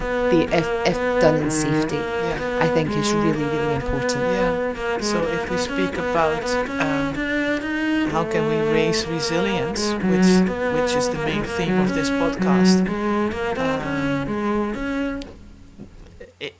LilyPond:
\new Staff \with { instrumentName = "cello" } { \time 4/4 \tempo 4 = 126 b4 ais4 b4 dis4 | ais4 b4 gis4 ais4 | b2 ais8 gis8 ais8 b8 | cis'8 b8 ais8 b8 cis'4 d'4 |
dis'4 a2 ais4~ | ais8 gis8 fis4 b4. ais16 gis16 | ais8 fis8 cis'4 fis4 gis4 | ais8 c'8 cis'4 gis4 cis'4 | }